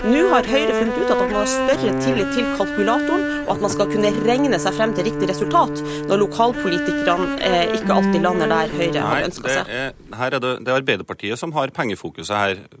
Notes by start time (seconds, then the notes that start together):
0.00 B3
0.46 A3
0.86 B3
1.31 C4
1.73 C3
2.18 C#4
2.58 D4
3.49 D3
6.53 D4
7.17 C#4
7.41 B3
7.60 A3
7.83 G3
8.25 A3
8.71 D3